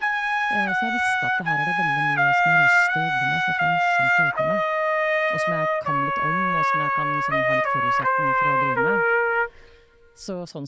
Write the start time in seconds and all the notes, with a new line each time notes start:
0.00 G#5
0.67 F#5
1.44 G#5
2.16 F5
2.88 F#5
3.59 F5
4.36 D#5
5.84 C#5
7.31 D#5
7.64 C#5
8.03 C5
8.76 A#4